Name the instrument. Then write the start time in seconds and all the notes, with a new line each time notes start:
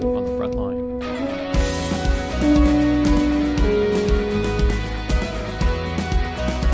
tuba
0.00 B3
1.19 C#4
2.40 D4
3.61 G#3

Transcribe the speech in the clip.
on the front line.